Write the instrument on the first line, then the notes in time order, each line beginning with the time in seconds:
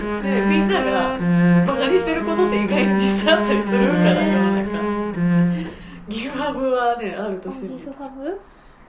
cello
0.00 G#3
0.22 G3
0.72 C4
1.19 F3
1.69 A#3
2.19 G#3
2.70 G3
3.20 G#3
3.67 G3
3.90 F3
4.18 G3
4.64 G#3
5.15 F3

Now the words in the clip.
ねみんながバカにしてることって意外に実際あったりするから、世の中岐阜ハブはねあると信岐じて阜ハブ？